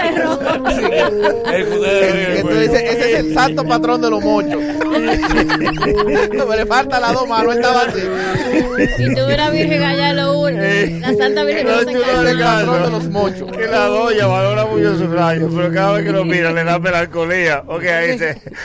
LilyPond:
\new Staff \with { instrumentName = "tuba" } { \time 4/4 \tempo 4 = 114 dis'8 cis'8 c'8 ais8 gis8 ais8 gis8 g8 | f8 dis8 ais4 dis4 dis'4 | d'4 dis'4 dis4 gis4~ | gis4 cis'4 ais4 fis4 |
b4 b,4 e2~ | e4 gis4 b4 e4~ | e4 fis4 b4 b,4 | e1 | }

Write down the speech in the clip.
rojo. El cuté el dices, ese es el santo patrón de los mochos. Me le falta las dos manos, él estaba así. Y tuve una virgen allá en lo La Santa Virgen que no se Es el patrón de los mochos. Que la doña valora mucho sus rayos, pero cada vez que lo mira le da melancolía. Ok, ahí dice,